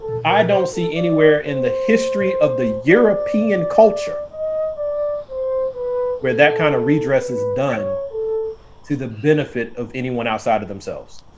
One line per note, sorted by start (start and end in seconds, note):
0.00 0.24 A4
0.26 0.48 A#4
0.48 0.72 C5
0.73 0.95 A4
0.95 1.42 D5
1.45 2.87 C5
2.87 4.30 D5
4.30 4.76 D#5
4.76 5.24 D5
5.28 5.73 C5
5.73 6.20 B4
6.20 7.15 A4
7.15 7.63 B4
7.63 8.11 C#5
8.11 8.58 A4